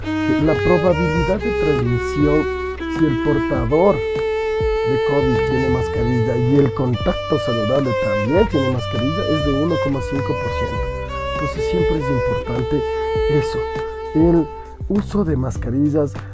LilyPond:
\new Staff \with { instrumentName = "violin" } { \time 4/4 \tempo 4 = 130 dis'4 gis'4 ais'4 gis'4 | fis'2 e'2 | a'1~ | a'2. d''4~ |
d''4 c''4 ais'8 c''8 d''4~ | d''4 c''8 b'2~ b'8 | cis''4 a'4 b'4 a'4~ | a'1 | }